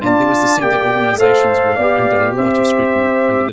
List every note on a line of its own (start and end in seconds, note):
0.00 0.58 D4
0.00 0.58 F4
0.00 1.18 D5
0.00 0.60 A5
0.60 1.15 A#3
0.60 1.18 G4
0.60 1.18 G5
1.15 1.73 A3
1.15 1.76 A4
1.15 1.75 C5
1.15 2.34 F5
1.75 2.35 B3
1.75 3.49 G4
1.75 2.33 D5
2.35 3.49 C4
2.35 3.49 C5
2.35 3.49 E5